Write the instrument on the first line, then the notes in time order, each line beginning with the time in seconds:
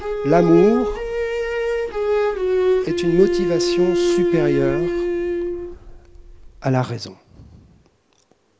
viola
0.00 G#4
0.95 A#4
1.91 G#4
2.36 F#4
2.87 F4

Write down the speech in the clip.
l'amour est une motivation supérieure à la raison.